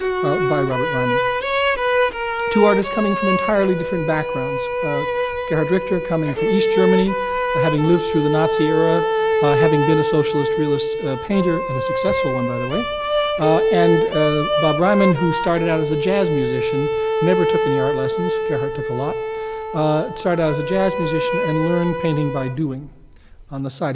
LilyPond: \new Staff \with { instrumentName = "violin" } { \time 4/4 \tempo 4 = 85 fis'4 b'4 cis''8 b'8 ais'4 | cis''4 b'2.~ | b'4 a'4 b'4 a'4~ | a'1 |
c''2 d''4 a'4 | d''4 c''8 ais'8 a'2~ | a'1~ | a'4 b'2. | }